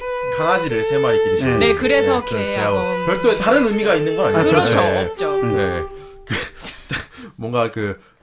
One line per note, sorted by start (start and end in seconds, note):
0.00 0.69 B4
0.69 1.43 A4
1.43 1.80 G4
1.82 2.20 A4
2.20 3.68 B4
3.69 5.16 A4
5.16 5.90 G4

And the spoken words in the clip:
강아지를 세 마리 기르시는. 네. 네, 그래서 그 개하범. 별도의 다른 의미가 있는 건 아니죠. 그렇죠, 네. 없죠. 네. 그, 뭔가 그